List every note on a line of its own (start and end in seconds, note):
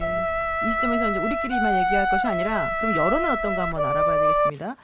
0.00 1.49 E5
1.49 2.24 F#5
2.24 3.74 E5
3.76 4.50 D5